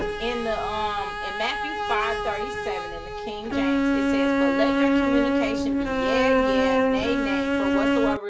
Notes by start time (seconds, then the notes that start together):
0.00 G#4
3.51 C#4
5.85 C4
7.03 C#4